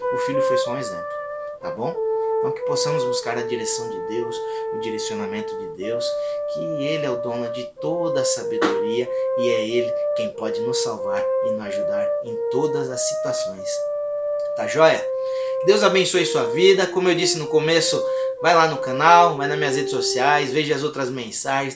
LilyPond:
\new Staff \with { instrumentName = "horn" } { \time 4/4 \tempo 4 = 93 b'8 c''8 d''4. c''16 b'16 a'4 | b'4 a'2.~ | a'4 d''2. | c''4 ais'4 c''4 d''4 |
ais'4 c''4 d''4 ais'4 | dis''4 d''2 c''4~ | c''4 ais'4 f'4 ais'8 c''8~ | c''8 b'8 c''8 gis'8 g'2 | }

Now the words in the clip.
O filho foi só um exemplo, tá bom? Então que possamos buscar a direção de Deus, o direcionamento de Deus, que Ele é o dono de toda a sabedoria e é Ele quem pode nos salvar e nos ajudar em todas as situações. Tá joia? Que Deus abençoe sua vida. Como eu disse no começo, vai lá no canal, vai nas minhas redes sociais, veja as outras mensagens.